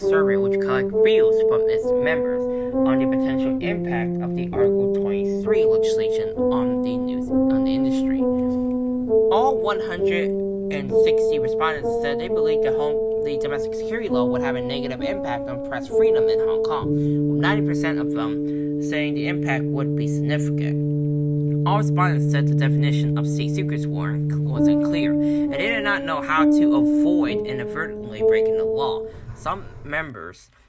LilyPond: \new Staff \with { instrumentName = "tuba" } { \time 4/4 \tempo 4 = 66 g4 a4 b4 c'4 | f4 g4 a4 b4 | c'4 b4 a4 g4 | a4 ais8 a2 b8~ |
b8 cis'4 a4 d4.~ | d1~ | d2. d'4 | cis'4 d'4 gis4 a4 | }